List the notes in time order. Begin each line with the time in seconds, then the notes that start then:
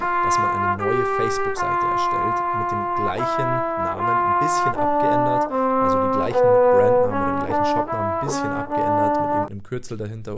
0.00 F4
0.79 G4
1.57 F4
3.18 E4
3.97 F4
4.75 D4
5.49 C4
6.33 B3
7.09 C#4
7.50 D4
7.86 E4
8.29 C#4
8.69 D4